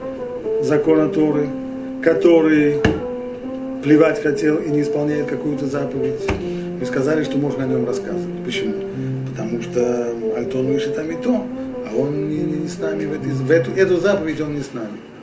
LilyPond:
\new Staff \with { instrumentName = "tuba" } { \time 4/4 \tempo 4 = 141 c'8 b8 a4 g4 c'4~ | c'4 g4 a4 b4 | c'4 a4 gis4 a4 | b4 c'8 b8 a8 g8 f4 |
b4 c'8 b8 a8 g8 f4 | g4 c4 f4 ais4 | a8 g8 a4 b4 c'8 b8 | a8 g8 f4 g4 c4 | }